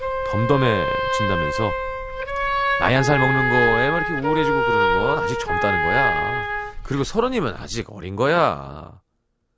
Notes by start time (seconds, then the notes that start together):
0.00 C5
2.26 C#5
2.93 G#4
4.23 A#4
5.46 G#4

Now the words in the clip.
덤덤해진다면서 나이 한 살 먹는 거에 막 이렇게 우울해지고 그러는 건 아직 젊다는 거야. 그리고 서른이면 아직 어린 거야.